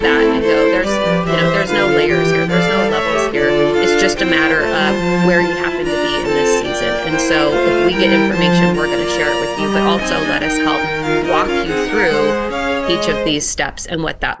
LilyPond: <<
  \new Staff \with { instrumentName = "violin" } { \time 4/4 \tempo 4 = 144 a'4 c''4 d''4 e''4 | f''4 g''4 f''4 e''4 | d''4 f''4 g''4 a''4~ | a''2 ais''4 a''4 |
g''2 f''4 g''4 | a''4 ais''2. | gis''4 g''4. f''8 dis''8 f''8 | fis''2 f''8. dis''4~ dis''16 | }
  \new Staff \with { instrumentName = "violin" } { \time 4/4 e'4 a'4 b'4 c''4 | b'8 a'8 g'4 d''4 cis''4 | a'2 c''2~ | c''2 d''4 a'4 |
d''4 c''2 ais'4 | c''4 d''2 dis''4~ | dis''4 ais'2. | gis'8 ais'8 c''4 cis''4. c''8 | }
  \new Staff \with { instrumentName = "viola" } { \time 4/4 c'4 e'4 g'2 | f'4. e'8 a'4. g'8 | f'2 e'4 f'4~ | f'1~ |
f'4 e'4 f'4 e'4 | f'2. g'4 | dis'2~ dis'8 f'8 fis'8 f'8 | dis'4 gis'2. | }
  \new Staff \with { instrumentName = "cello" } { \time 4/4 a2 g8 f8 e4 | d4 e4 f8 g8 a4 | d4 d'4 c'8 ais8 a8 g8 | f4 f'8 e'8 d'4 c'4 |
ais2 a4 g4 | f4 ais2 g4 | c'8 d'8 dis'4 dis4 dis'8 cis'8 | c'8 ais8 gis4 cis'4 gis4 | }
>>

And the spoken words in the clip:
that and go, there's, you know, there's no layers here, there's no levels here. It's just a matter of where you happen to be in this season. And so if we get information, we're going to share it with you, but also let us help walk you through each of these steps and what that